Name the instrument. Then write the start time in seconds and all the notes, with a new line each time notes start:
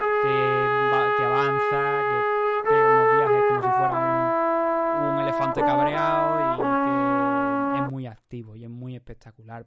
trombone
0.00 G#4
2.64 A4
3.26 G#4
3.61 F#4
3.92 E4
5.58 D4
5.92 E4
6.61 C#4